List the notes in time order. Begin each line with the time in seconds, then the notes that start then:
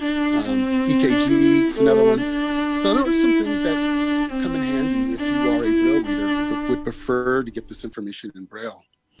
0.00 D4
0.44 C4
1.09 D4
1.29 E4
1.76 A3
2.17 D4
3.05 E4
3.45 D4
4.29 C4
5.19 D4
5.63 E4
6.04 D4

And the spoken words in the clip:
Um, EKG is another one. So there are some things that come in handy if you are a Braille reader and would prefer to get this information in Braille.